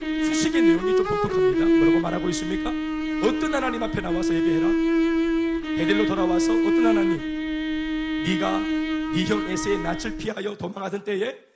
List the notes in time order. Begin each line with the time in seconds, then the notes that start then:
0.01 D#4
0.52 E4
0.79 F#4
1.04 G#4
1.29 F#4
1.53 E4
2.04 D#4
4.08 E4
5.63 D#4
6.16 E4
7.17 D#4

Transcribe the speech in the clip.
수식의 내용이 좀 독특합니다. 뭐라고 말하고 있습니까? 어떤 하나님 앞에 나와서 예배해라? 베델로 돌아와서 어떤 하나님? 네가 네 형 에서의 낯을 피하여 도망하던 때에